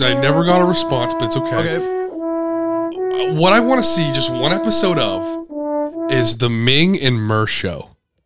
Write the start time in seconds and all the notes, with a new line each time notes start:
0.02 C#4
0.44 E4
1.67 F#4
2.12 E4
2.94 F#4
3.37 E4
5.49 D4
5.91 E4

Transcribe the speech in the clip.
And I never got a response, but it's okay. Okay. What I want to see just one episode of is the Ming and Murr show.